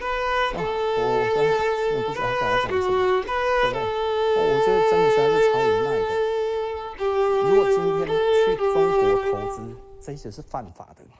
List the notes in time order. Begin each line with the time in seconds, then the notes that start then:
0.00 B4
0.57 A4
2.15 B4
2.69 F#4
3.27 B4
3.73 A4
6.98 G4
8.07 A4
8.58 G4